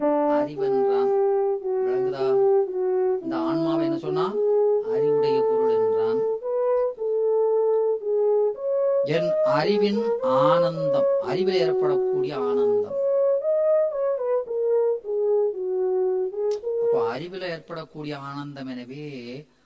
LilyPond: \new Staff \with { instrumentName = "horn" } { \time 4/4 \tempo 4 = 112 d'4 g'2 fis'4 | g'4 fis'4 e'4. fis'8 | gis'4 a'2. | b'4 a'2 gis'4 |
cis''4 dis''4 gis'8 ais'8 c''4 | cis''4 fis'2 gis'4 | cis''4 dis''4 cis''8 b'8 ais'4 | gis'4 fis'4. gis'8 ais'4 | }